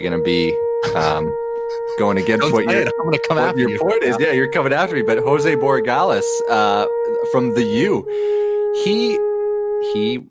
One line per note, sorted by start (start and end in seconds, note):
0.00 4.82 A#4
4.84 5.91 A4
5.91 8.03 A#4
8.03 10.17 G#4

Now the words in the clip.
going to be um, going against what say you're. I'm going to come after your you. point is. Yeah, you're coming after me. But Jose Borregales uh, from the U, he he